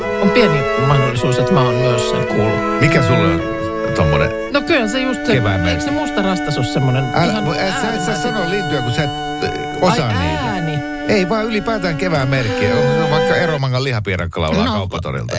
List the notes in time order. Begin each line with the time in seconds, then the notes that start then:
0.00 G#3 G#4 B4 E5
0.58 A3 C#5
1.15 B3 F#4 B4 D#5
1.70 A3
2.26 G#3 E4 E5
2.82 E3
3.38 A3 A4 C#5
4.53 D4 F#5
6.79 D3
10.22 D4
11.32 C#4
12.46 B3 B4 G5